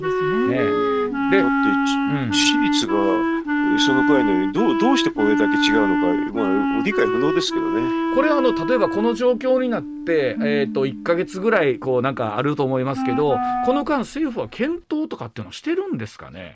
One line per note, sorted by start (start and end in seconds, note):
0.00 0.54 F#4
0.54 1.10 G#4
1.10 2.25 C#4
2.27 2.85 D4
2.85 3.42 E4
3.44 4.54 D4
4.54 5.11 E4
5.15 6.30 D4
6.32 6.88 C#4
6.88 7.45 F#4
7.48 9.19 E4
9.19 12.93 D4
12.93 13.22 C4
13.26 13.84 B3